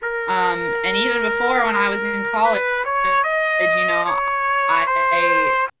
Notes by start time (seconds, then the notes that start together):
0.02 A#4
2.44 B4
2.85 C#5
3.23 D#5
4.05 C#5
4.86 C5